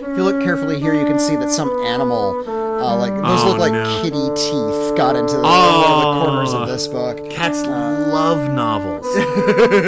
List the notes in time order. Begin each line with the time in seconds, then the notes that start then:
0.00 C#4
0.80 D4
1.61 B3
2.45 A3
2.86 G3
3.28 A3
4.09 D3
7.41 D4
9.01 B3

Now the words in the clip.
If you look carefully here, you can see that some animal. Uh, like those Oh, look like no. kitty teeth got into the, uh, one of the corners Oh. of this book. Cats love novels.